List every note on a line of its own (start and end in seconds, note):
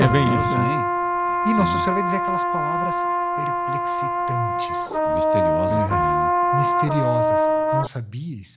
0.00 4.90 F4
4.92 5.89 D#4
5.89 6.87 F4
6.87 7.86 D#4